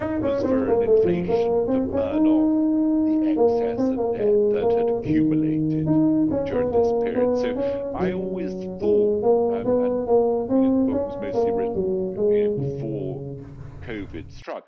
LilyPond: \new Staff \with { instrumentName = "tuba" } { \time 4/4 \tempo 4 = 143 dis'8 cis'8 c'8 ais8 a8 f8 ais4 | c'8 cis'8 dis'2. | ais4 c'8 ais8 gis4 ais4 | dis2 dis'4 cis'8 b8 |
ais4 b4 cis'4 fis4~ | fis4 gis4 ais4 b4 | ais4 c'4 cis'4 ais4 | fis4 gis4 cis2 | }